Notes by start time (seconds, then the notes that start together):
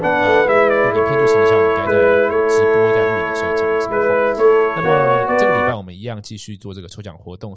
0.00 B3 D4 B4 F#5
0.25 A3
0.46 G#3 E4 E5
0.69 D5
0.91 A3 A4 C#5
1.84 G#3 B4
2.29 A3 A4 C#5
3.89 G#3 B4
4.36 A3 A4 C#5
4.81 A#3 F#4 C#5
5.27 B3 B4 D5